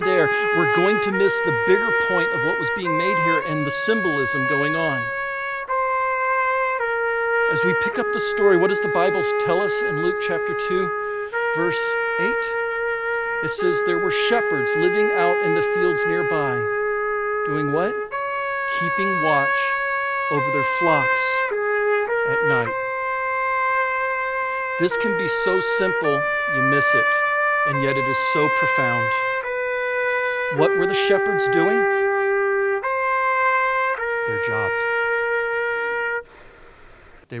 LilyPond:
\new Staff \with { instrumentName = "trumpet" } { \time 4/4 \tempo 4 = 53 gis'4 ais'4. c''8 cis''4~ | cis''4 c''4 ais'4 gis'4~ | gis'2 ais'2 | gis'1 |
cis''2 c''4 gis'8 ais'8 | c''2 ais'4 d''4~ | d''8 c''4. b'4 g'4~ | g'4 c''4 ais'2 | }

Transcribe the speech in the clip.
there, we're going to miss the bigger point of what was being made here and the symbolism going on. As we pick up the story, what does the Bible tell us in Luke chapter 2, verse 8? It says, There were shepherds living out in the fields nearby, doing what? Keeping watch over their flocks at night. This can be so simple, you miss it, and yet it is so profound. What were the shepherds doing? Their job. They